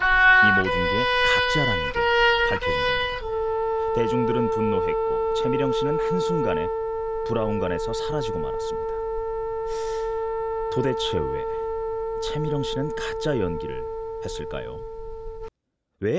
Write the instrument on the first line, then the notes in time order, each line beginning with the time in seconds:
oboe
0.00 F#4
0.65 B4
1.94 A#4
2.61 B4
3.21 A4